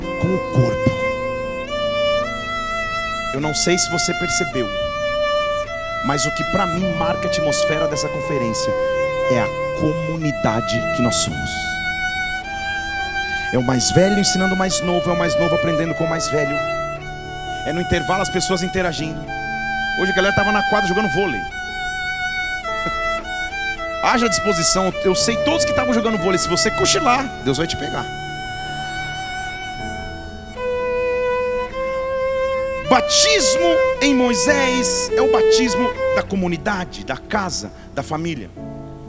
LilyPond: \new Staff \with { instrumentName = "violin" } { \time 4/4 \tempo 4 = 53 c''4. d''8 e''4 f''4 | d''4 e''4 d''4 c''4~ | c''4 e''4 fis''4 g''4 | fis''4 d''4 e''4 fis''4~ |
fis''4 g''2 fis''4 | e''8 fis''16 g''16 e''4 d''4 e''4 | fis''2. b'4 | c''4 d''8 c''8 b'4 a'8 b'16 c''16 | }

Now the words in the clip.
com o corpo. Eu não sei se você percebeu, mas o que para mim marca a atmosfera dessa conferência é a comunidade que nós somos. É o mais velho ensinando o mais novo, é o mais novo aprendendo com o mais velho. É no intervalo as pessoas interagindo. Hoje a galera estava na quadra jogando vôlei. Haja disposição, eu sei todos que estavam jogando vôlei. Se você cochilar, Deus vai te pegar. Batismo em Moisés é o batismo da comunidade, da casa, da família.